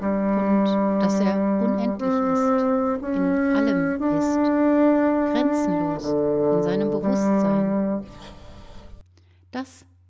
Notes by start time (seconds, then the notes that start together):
0.00 G3
1.98 C4
3.01 C#4
3.99 D4
6.02 D3
7.00 G3